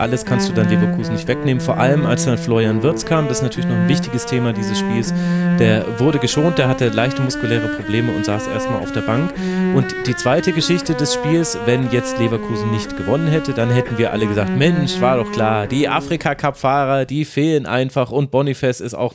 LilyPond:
\new Staff \with { instrumentName = "cello" } { \time 4/4 \tempo 4 = 119 a8 g8 f4 e8 d8 e4~ | e4 a,4 a4 f4 | ais4 g4 f4. ais8~ | ais8 c'4 cis'4 d'4 dis'8~ |
dis'8 c'4 cis'4 fis4 fis'8 | f'8 dis'8 cis'8 b4 ais4 c'8~ | c'8 gis4 cis'4. b8 ais8 | gis8 fis8 f8 fis8 gis4 cis4 | }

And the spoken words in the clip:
alles kannst du dann Leverkusen nicht wegnehmen. Vor allem, als dann Florian Wirtz kam, das ist natürlich noch ein wichtiges Thema dieses Spiels. Der wurde geschont, der hatte leichte muskuläre Probleme und saß erstmal auf der Bank. Und die zweite Geschichte des Spiels, wenn jetzt Leverkusen nicht gewonnen hätte, dann hätten wir alle gesagt, Mensch, war doch klar, die Afrika-Cup-Fahrer, die fehlen einfach und Boniface ist auch